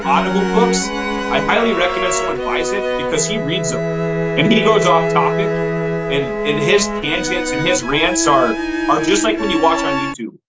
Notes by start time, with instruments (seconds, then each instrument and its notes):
0.00 cello F#3, viola C#4, violin A#4 F#5
0.81 cello G#3, violin B4
1.58 cello A#3, viola F#4, violin C#5 E5
2.35 cello B3, violin B4 D#5
3.11 cello E3, viola G#4, violin E5
6.27 cello G#3
7.02 cello B3, viola D#4, violin F#5
7.79 viola E4, cello E4, violin G#5
8.55 cello D#4
9.36 cello C#4, violin C#5 A5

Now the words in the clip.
audible books. I highly recommend someone buys it because he reads them and he goes off topic and, and his tangents and his rants are, are just like when you watch on YouTube.